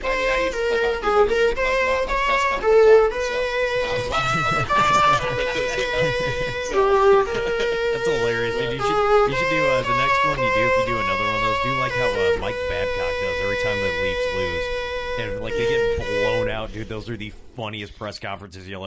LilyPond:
\new Staff \with { instrumentName = "viola" } { \time 4/4 \tempo 4 = 116 c''4 ais'4 gis'8 ais'8 c''4 | cis''4 a'4 b'2 | e''4 d''4 b'2~ | b'4 g'4 ais'2~ |
ais'4 gis'4 c''4 cis''4 | c''4 cis''2 b'8 ais'8 | b'1~ | b'2 ais'4 b'4 | }